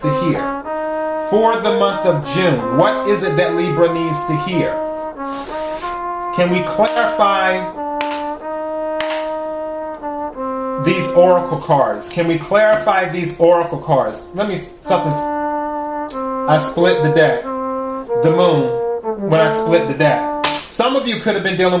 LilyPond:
\new Staff \with { instrumentName = "trombone" } { \time 4/4 \tempo 4 = 93 c'8 cis'8 dis'4. ais8 dis'8 cis'8 | c'4 gis'4 f'4 dis'4 | cis'8 dis'8 f'4 dis'2 | d'4 dis'2~ dis'8 d'8 |
c'2 f'2~ | f'2. d'4~ | d'4 c'4 ais4 c'4 | ais4. a16 g16 a4 d'4 | }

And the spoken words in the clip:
to hear? for the month of June. What is it that Libra needs to hear? Can we clarify these oracle cards? Can we clarify these oracle cards? Let me something. I split the deck. The moon when I split the deck. Some of you could have been dealing